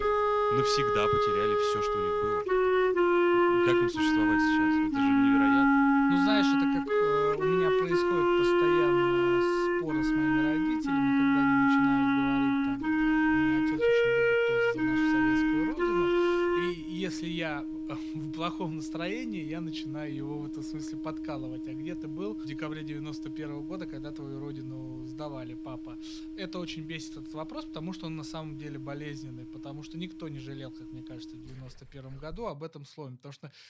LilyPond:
\new Staff \with { instrumentName = "clarinet" } { \time 4/4 \tempo 4 = 61 gis'2~ gis'8 fis'8 f'4 | dis'4 cis'2 gis'8 fis'8 | f'2 dis'4 cis'4~ | cis'4 dis'4 ais'4 dis'4 |
f'4 dis'2.~ | dis'1~ | dis'1~ | dis'1 | }